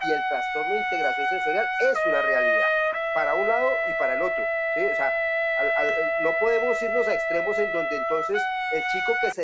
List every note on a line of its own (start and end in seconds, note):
0.00 1.94 F#5
1.94 2.92 D#5
2.93 8.33 E5
8.33 9.32 F#5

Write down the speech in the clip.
y el trastorno de integración sensorial es una realidad, para un lado y para el otro. ¿sí? O sea, no podemos irnos a extremos en donde entonces el chico que se